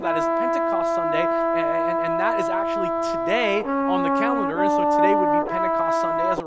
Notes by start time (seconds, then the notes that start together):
0.00 E4
3.64 C#4
4.55 D4
5.46 E4